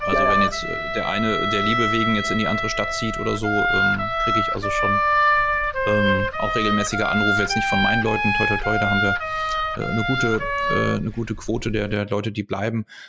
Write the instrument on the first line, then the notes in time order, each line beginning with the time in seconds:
oboe
0.00 D5
0.51 E5
3.42 F5
3.98 E5
4.62 D5
5.74 C5
6.32 D#5
6.91 F5
7.49 G5
8.05 G#5
8.62 F5
9.19 D#5
9.80 F5
10.39 C#5